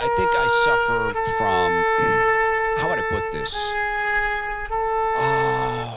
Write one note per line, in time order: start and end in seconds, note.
0.00 1.13 A#4
1.13 3.49 A4
3.52 4.69 G#4
4.69 5.87 A4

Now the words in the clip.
I think I suffer from how would I put this? Ah,